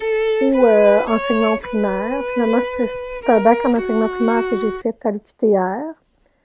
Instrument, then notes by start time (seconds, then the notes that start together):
violin
0.00 A4
0.53 B4
1.07 C#5
1.62 B4
3.21 A#4
3.77 F#4